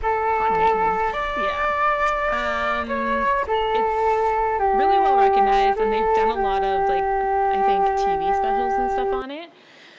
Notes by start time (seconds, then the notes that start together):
0.02 A4
1.12 D5
2.88 C#5
3.47 A4
4.59 G4
5.75 A4
6.34 G4